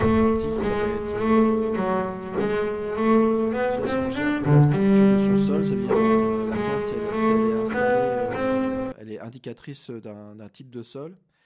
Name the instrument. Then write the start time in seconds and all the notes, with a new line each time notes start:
double bass
0.00 A3
0.62 G#3
1.19 A3
1.76 F#3
2.39 G#3
2.96 A3
3.53 B3
3.86 C4
4.14 D4
4.45 D3
4.71 G3
5.94 A3
6.54 G#3
7.12 A3
7.73 B3
8.34 C4